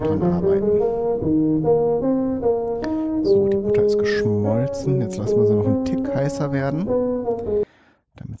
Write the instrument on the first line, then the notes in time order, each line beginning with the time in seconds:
tuba
0.00 D#3
0.20 F3
0.41 G3
0.60 G#3
0.80 A#3
1.21 D#3
1.63 A#3
2.01 C4
2.42 A#3
2.82 D#4
3.24 G3
3.62 G#3
4.43 C#4
4.84 F#3
5.25 G#3
5.64 C4
6.04 C#4
6.87 B3
7.24 A#3
7.45 G#3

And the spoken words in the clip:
dran arbeiten. So, die Butter ist geschmolzen. Jetzt lassen wir sie noch einen Tick heißer werden, damit